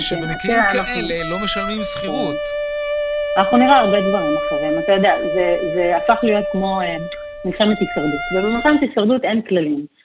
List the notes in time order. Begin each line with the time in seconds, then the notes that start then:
0.00 F#5
1.17 E5
1.77 D5
7.63 F5